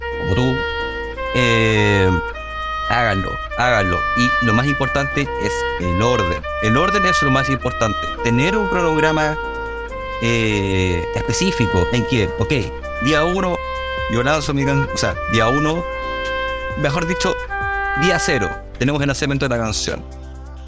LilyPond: \new Staff \with { instrumentName = "oboe" } { \time 4/4 \tempo 4 = 103 ais'2 c''4 ais'4 | dis''2 d''2~ | d''4 ais'4 c''4 d''4~ | d''4 dis''4 ais'2~ |
ais'4 c''4 ais'2~ | ais'2 d''4 c''4~ | c''4 ais'8 c''8 d''4 c''4~ | c''4 b'4 g'2 | }